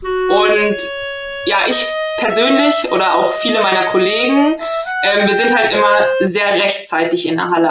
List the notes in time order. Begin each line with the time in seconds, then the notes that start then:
0.02 F#4
0.57 C#5
1.69 D#5
2.28 E5
2.87 D#5
4.59 E5
4.84 F#5
5.17 G5
5.72 C5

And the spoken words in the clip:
und ja, ich persönlich oder auch viele meiner Kollegen ähm, wir sind halt immer sehr rechtzeitig in der Halle.